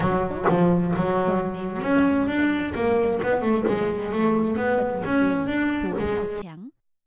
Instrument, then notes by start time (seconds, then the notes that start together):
double bass
0.00 F#3
0.48 F3
0.95 F#3
1.82 C#4
2.27 D4
2.74 A#3
3.22 B3
3.41 A3
3.68 G#3
4.12 A3
4.57 B3
5.04 C#4
5.46 D4
5.99 G#3